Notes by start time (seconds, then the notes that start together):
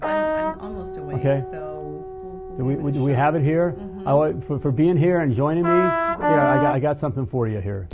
0.03 D#4
0.55 F#4
5.63 E4
6.21 D4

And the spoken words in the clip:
I'm I'm almost awake. Okay. So we'll, we'll Do we, give it do we have it here? Mm-hmm. I for, for being here and joining me, mm-hmm. here I got I got something for you here.